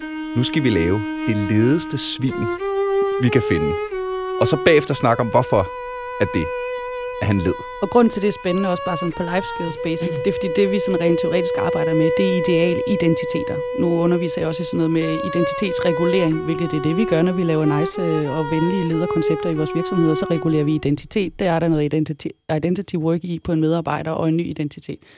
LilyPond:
\new Staff \with { instrumentName = "violin" } { \time 4/4 \tempo 4 = 92 dis'2.~ dis'8 f'8 | g'4 gis'4 fis'4. b'8~ | b'1~ | b'4 cis''4 ais'4 b'4~ |
b'1~ | b'2. cis''4 | b'4 fis'2 g'8 gis'8 | ais'4 gis'4 fis'2 | }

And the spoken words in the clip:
nu skal vi lave det ledeste svin, vi kan finde. Og så bagefter snakke om, hvorfor er det, at han led. Og grunden til, det er spændende, også bare sådan på life skills basic, det er fordi, det vi sådan rent teoretisk arbejder med, det er ideal identiteter. Nu underviser jeg også i sådan noget med identitetsregulering, hvilket det er det, vi gør, når vi laver nice øh, og venlige lederkoncepter i vores virksomheder, så regulerer vi identitet. Der er der noget identity, identity work i på en medarbejder og en ny identitet.